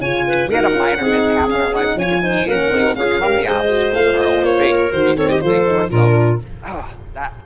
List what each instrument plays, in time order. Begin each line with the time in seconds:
0.00 tuba C#3, horn F4, clarinet C#5, violin G#5
0.27 clarinet B4
0.49 tuba D#4, horn F#4, clarinet A#4, violin F#5
0.72 tuba C#4, horn F4
0.99 tuba C4, horn D#4, clarinet G#4
1.44 horn C#4, tuba C#4, violin F5
1.75 horn D#4, violin F#5
1.95 tuba F3, horn F4, clarinet C#5, violin G#5
2.22 horn D#4, clarinet C5
2.46 tuba A#3, horn C#4, clarinet A#4, violin F#5
2.70 tuba C4, horn D#4
2.95 tuba C#4, horn F4, clarinet G#4, violin F5
3.20 horn G4, clarinet A#4
3.43 tuba G#3, horn G#4, clarinet C5, violin D#5
3.69 horn F#4
3.94 tuba A3, horn F4, violin F5
4.20 violin D#5
4.42 tuba A#3, violin C#5
4.68 clarinet A#4
4.91 tuba D#3, horn F#4, violin C5
5.16 horn C4, clarinet A4, violin C#5
5.29 clarinet G4, violin D#5
5.40 tuba F3, horn F4, clarinet A4, violin C5
5.65 horn D#4
5.89 tuba A#2, horn D4, clarinet F4, violin A#4